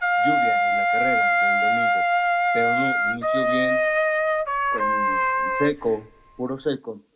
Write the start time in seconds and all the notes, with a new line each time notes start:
0.00 F5
3.21 D#5
4.46 C#5
4.79 C5